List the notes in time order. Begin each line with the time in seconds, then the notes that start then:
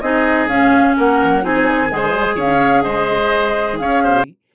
0.00 C4 D#4 G#4 D#5
0.47 C#4 F5
0.96 A#3 A#4 F#5
1.41 C4 D#4 G#4 G#5
1.90 G#3 G#4 C5
2.35 C#4 C#5 F5
2.82 G#3 C5 D#5
3.78 C#4 C#5 F5
4.03 C5